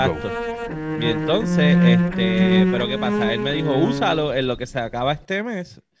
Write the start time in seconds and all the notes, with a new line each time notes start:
0.00 A#3
0.69 D#3
1.41 F3
2.11 F#3
2.79 G#3
3.52 C#3